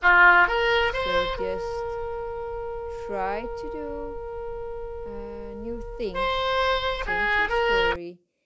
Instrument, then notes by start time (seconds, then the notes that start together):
oboe
0.02 F4
0.47 A#4
0.93 C5
1.37 A#4
6.14 C5
7.06 G#4
7.49 A#4